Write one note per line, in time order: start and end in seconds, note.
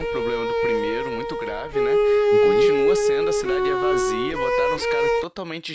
0.00 1.72 A#4
1.72 3.44 G#4
3.44 4.31 F#4
4.34 4.78 B4
4.80 5.23 A#4